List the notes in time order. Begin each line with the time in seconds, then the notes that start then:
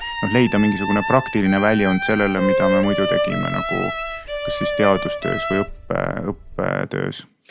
0.00 A#5
0.46 A5
1.43 G5
2.36 C5
2.83 D5
3.29 E5
4.27 D5
5.21 E5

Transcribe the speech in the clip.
noh leida mingisugune praktiline väljund sellele, mida me muidu tegime nagu kas siis teadustöös või õppe, õppetöös